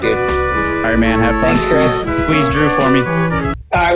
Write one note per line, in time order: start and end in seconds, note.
0.00 0.50 B3
0.00 0.51 F#4
0.00 1.04 B4
0.00 1.02 D5
0.53 1.03 G#3
0.53 1.54 E4
1.03 1.53 A3
1.03 2.05 A4
1.03 1.56 C#5
1.53 1.78 G#3
1.53 2.03 F#4
1.53 2.06 D#5
1.79 2.04 F#3
2.03 2.30 G#3
2.03 2.28 E4
2.03 2.31 B4
2.03 2.54 E5
2.28 2.55 A#3
2.28 2.53 C#4
2.28 2.81 C#5
2.54 3.05 B3
2.54 2.80 D4
2.54 3.04 D5
2.80 3.05 F#4
2.80 3.30 B4
3.04 3.54 E3
3.04 3.30 G4
3.04 3.29 C#5
3.29 3.54 C#4
3.29 3.40 A#4
3.29 3.42 D5
3.40 3.53 G#4
3.40 3.54 E5